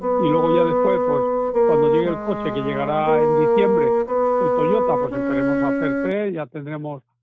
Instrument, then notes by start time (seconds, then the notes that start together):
bassoon
0.00 B3
1.53 A#3
2.03 G#3
3.04 A#3
4.06 B3
5.09 C#4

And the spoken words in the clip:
Y luego ya después, pues cuando llegue el coche, que llegará en diciembre, el Toyota, pues empezaremos a hacer test, ya tendremos